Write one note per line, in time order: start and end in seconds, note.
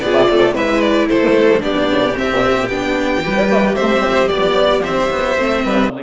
0.00 0.27 B3
0.00 0.55 F4
0.00 0.31 G#4
0.00 0.54 D5
0.29 0.55 A3
0.29 0.54 A4
0.54 1.08 G#3
0.54 1.58 E4
0.54 1.07 B4
0.54 0.80 E5
0.80 1.07 D5
1.08 1.61 A3
1.08 1.61 A4
1.08 1.61 C5
1.58 2.15 B3
1.58 2.11 D4
1.58 3.23 G4
1.58 2.16 D5
2.14 2.68 C4
2.14 2.69 C4
2.14 2.68 E5
2.68 3.22 B3
2.68 3.23 D4
2.68 3.75 G5
3.23 3.75 G3
3.23 5.37 G4
3.23 3.75 B4
3.75 4.29 C4
3.75 4.29 C5
3.75 4.28 E5
4.28 4.82 B3
4.28 4.81 D5
4.28 4.83 D5
4.82 5.09 C4
4.82 5.64 C5
4.82 5.90 E5
5.10 5.37 B3
5.37 5.64 A3
5.37 5.90 C4
5.64 5.90 G3
5.64 5.90 B4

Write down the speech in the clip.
it back, I was like, Good lord. bless her. At one point, she becomes like transfixed as well. When